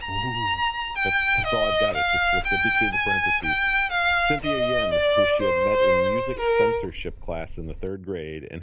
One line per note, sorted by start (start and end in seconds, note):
0.00 0.95 A#5
0.95 1.44 G5
1.44 1.93 D#5
1.94 2.43 F5
2.44 2.92 G5
2.92 3.41 G#5
3.42 3.89 G5
3.89 4.38 F5
4.43 4.91 D#5
4.91 5.39 D5
5.39 6.37 C5
6.37 6.86 A#4